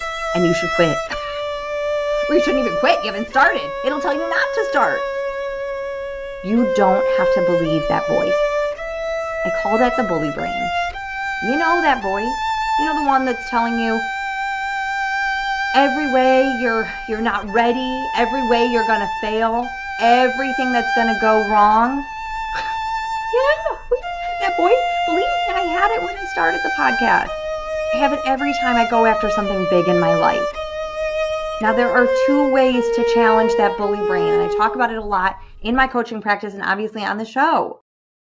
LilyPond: \new Staff \with { instrumentName = "violin" } { \time 4/4 \tempo 4 = 55 e''4 d''2 cis''4~ | cis''2 c''4 d''4 | e''4. f''8 g''4 a''4 | g''1 |
a''2 g''2 | a''2 f''2 | g''4 dis''4 f''8 dis''8 d''4 | dis''4 c''4 ais'4 gis'4 | }